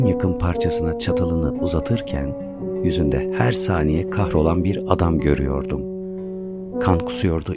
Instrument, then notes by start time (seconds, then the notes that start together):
tuba
0.00 B3
0.53 A#3
1.06 B3
1.56 C#4
2.60 F#3
6.72 B3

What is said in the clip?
yakın parçasına çatalını uzatırken yüzünde her saniye kahrolan bir adam görüyordum. Kan kusuyordu